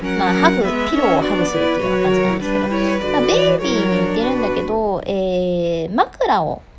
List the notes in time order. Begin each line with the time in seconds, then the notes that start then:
0.00 F#3 C#4 A#4 F#5
0.62 G#3 B3 B4 E5
0.91 A#3 C#4 C#5
1.18 B3 D4 F#4 D5
1.53 E4 B4
1.79 F#3 F#4 C#5
2.08 A#4
2.28 E4
2.39 G3 D4 B4
2.69 E4 C#5
3.00 D3 F#4 D5
3.31 E3
3.58 F#3 E4 A#4 C#5
3.89 D4
4.18 B2 F#4 B4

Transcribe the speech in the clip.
まあハグピローをハグするっていうような感じなんですけど、まあ、ベイビーに似てるんだけど、えー、枕を